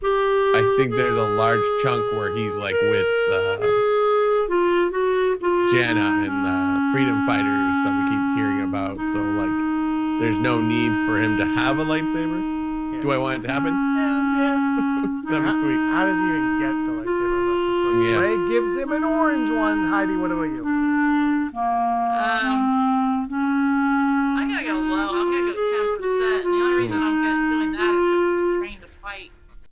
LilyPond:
\new Staff \with { instrumentName = "clarinet" } { \time 4/4 \tempo 4 = 67 g'4 gis'2 ais'4 | gis'4 f'8 fis'8 f'8 dis'8 cis'4~ | cis'2 dis'2~ | dis'2. cis'4~ |
cis'4 dis'2 f'4~ | f'4 dis'2 d'4 | ais4 c'4 cis'4. dis'8 | f'8 gis'8 fis'8 f'8 dis'4 f'4 | }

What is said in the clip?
I think there's a large chunk where he's like with uh, Jannah and the freedom fighters that we keep hearing about. So like, there's no need for him to have a lightsaber. Yeah. Do I want it to happen? Yes, yes. That'd how, be sweet. How does he even get the lightsaber unless, of course, Yeah. Rey gives him an orange one? Heidi, what about you? Um, I'm gonna go low. I'm gonna go ten percent. And the only reason I'm gonna, doing that is because he was trained to fight